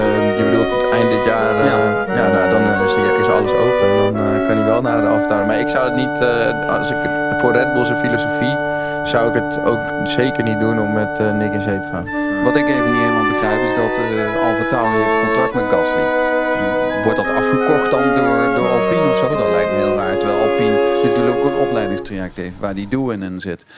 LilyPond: <<
  \new Staff \with { instrumentName = "clarinet" } { \time 4/4 \tempo 4 = 87 dis''2 f''4 fis''4~ | fis''4 d''4 e''4 fis''4~ | fis''1~ | fis''1~ |
fis''4. a''2~ a''8~ | a''8 gis''4 a''4 fis''4.~ | fis''8 gis''4 fis''8 f''4 dis''4~ | dis''4 cis''2. | }
  \new Staff \with { instrumentName = "viola" } { \time 4/4 ais'4 b'2 ais'4 | cis''4 b'4 a'2~ | a'1~ | a'1~ |
a'2~ a'8 d''4 c''8 | b'4. cis''4 b'4.~ | b'4 dis''4. cis''4. | c''4 gis'2. | }
  \new Staff \with { instrumentName = "horn" } { \time 4/4 fis'2 gis'4 cis'4 | fis'4. g'8 fis'8 e'8 d'4~ | d'1~ | d'1~ |
d'2~ d'8 fis'4.~ | fis'8 e'2 dis'4.~ | dis'4 gis'2 ais'4 | gis'8 fis'8 f'2. | }
  \new Staff \with { instrumentName = "bassoon" } { \time 4/4 dis'8 cis'8 b4 gis4 fis4 | ais4 b4 cis'4 d'4 | d1~ | d1~ |
d4. d'2 dis'8~ | dis'8 e'4 a4 b4.~ | b4 c'4 cis'4 fis4 | gis4 cis2. | }
>>